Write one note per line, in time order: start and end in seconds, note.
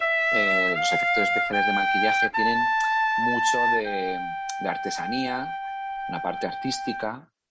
0.00 0.74 E5
0.74 1.51 F5
1.52 2.29 G5
2.33 3.83 A5
3.83 7.09 G5